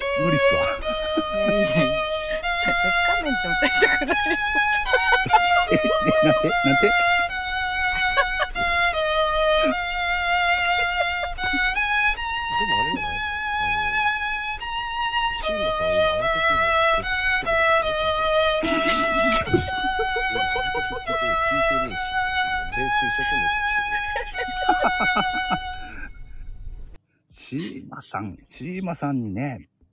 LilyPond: \new Staff \with { instrumentName = "violin" } { \time 4/4 \tempo 4 = 74 cis''4 dis''2 f''4 | fis''4 gis''4 fis''8 f''8 dis''4 | f''4 fis''4. f''8 dis''4 | f''2 fis''8 gis''8 ais''4 |
gis''2 ais''4 dis''4 | e''4 fis''8 e''8 dis''4 e''4 | fis''2 e''4 fis''4 | gis''2 fis''2 | }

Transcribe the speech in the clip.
無理っすわ。いやいやいや。でっか面と歌いたくないよ。え、え、なんて？なんて？でもあれじゃない？あの、シーマさんは今慌てて今曲作ってくれてるよ、多分今。今慌てて聞いてるよ。聞いてねえしって今ベースで一生懸命作ってるよ。シーマさん、シーマさんにね、